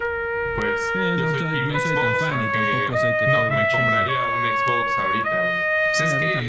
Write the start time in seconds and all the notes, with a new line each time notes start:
0.00 A#4
1.73 B4
2.30 C#5
2.91 D#5
3.50 E5
4.08 C#5
5.23 D#5